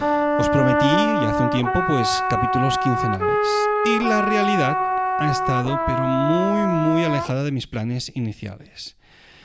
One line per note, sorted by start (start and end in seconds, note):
0.00 1.62 D4
1.64 3.20 F#4
3.20 4.01 G#4
4.03 5.65 F#4
5.66 7.28 E4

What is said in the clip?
Os prometí, y hace un tiempo, pues capítulos quincenales. Y la realidad ha estado, pero muy, muy alejada de mis planes iniciales.